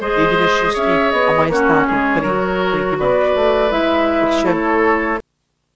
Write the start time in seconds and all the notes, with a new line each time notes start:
0.00 G#3 G#4 C5 D#5
0.73 C#4 C#5 E5
1.10 B3 D#5
1.48 A#3 C#4 F#4 C#5
1.86 G#3 G#4
2.22 F#3 F#4 A#4
2.98 B3 B4 D5
3.35 A3
3.69 G#3 E4 E5
4.44 A3 A4 C#5